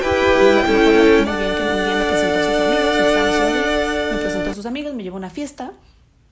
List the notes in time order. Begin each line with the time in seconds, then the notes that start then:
0.00 E4 G4 B4 G5
0.63 C#4 E4 A4
1.24 D4 A4 D5 F#5